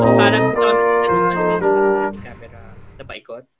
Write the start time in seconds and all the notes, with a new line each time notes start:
0.00 C4 D#4 G4 D#5
0.30 A4
0.54 A#3 F4 A#4 D5
1.08 F3 C5
1.34 D#4 A4
1.59 G3 D4 G4 A#4